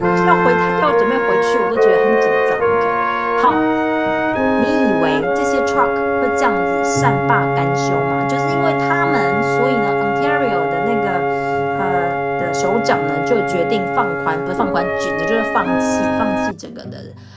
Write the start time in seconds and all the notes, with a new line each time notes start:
0.00 F3 F4 A4 C5
0.85 A#3 A#4 C#5
1.73 A3 F#4 C5 D#5
2.59 A#3 F4 A#4 C#5
3.45 D#4 F#5
4.34 C4 G#4 G#5
5.19 C#4 F5
6.95 C#3
14.59 C#4
14.78 D#5
15.64 C4 D#4 G#5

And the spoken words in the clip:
要回台，要准备回去，我都觉得很紧张。OK，好，你以为这些 truck 会这样子善罢甘休吗？就是因为他们，所以呢，Ontario 的那个 呃的首长呢就决定放宽，不是放宽，简直就是放弃，放弃整个的